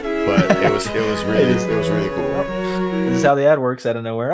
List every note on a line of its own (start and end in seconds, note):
0.00 0.82 C#4
0.00 0.42 E4
0.00 0.43 G#4
0.00 0.85 E5
0.42 0.83 F#4
0.42 0.84 A#4
0.84 1.25 G#3
0.84 2.48 G#4
0.84 2.47 B4
0.84 1.67 D#5
1.27 1.67 F#3
1.67 2.08 E3
1.67 3.29 C#5
2.09 2.47 C#3
2.47 3.29 F#3
2.47 2.91 F#4
2.47 3.29 A#4
2.91 3.29 E4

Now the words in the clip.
but it was it was really is- it was really cool. Oh, this is how the ad works out of nowhere.